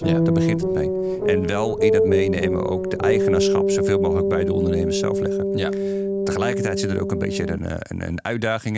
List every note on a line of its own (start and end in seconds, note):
0.01 0.60 E3
0.60 1.19 F#3
1.19 1.78 G#3
1.78 2.07 A3
2.07 2.37 G3
2.40 2.99 F#3
2.99 7.58 G3